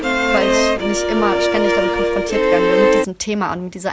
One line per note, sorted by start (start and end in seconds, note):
0.00 0.76 A3
0.00 0.76 C4
0.00 0.78 C5
0.00 0.40 F5
0.40 0.78 D#5
0.79 2.31 A#3
0.79 2.30 F4
0.79 2.28 A#4
0.79 2.31 D5
2.28 3.04 C4
2.28 3.04 D#4
2.28 3.04 A4
2.28 3.04 C5